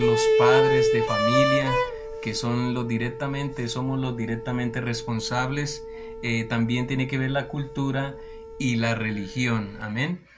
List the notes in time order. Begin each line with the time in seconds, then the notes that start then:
0.00 A4
1.07 D5
1.66 B4
1.90 A4